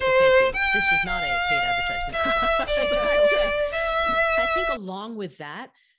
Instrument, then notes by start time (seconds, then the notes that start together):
violin
0.00 C5
0.53 G5
1.05 F5
2.12 E5
2.67 D5
3.72 E5